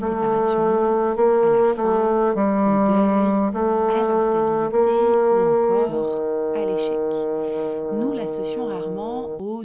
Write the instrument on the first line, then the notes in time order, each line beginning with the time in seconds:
bassoon
0.00 A3
1.16 A#3
1.76 A3
2.34 G3
3.53 A3
4.71 A#3
5.88 D#3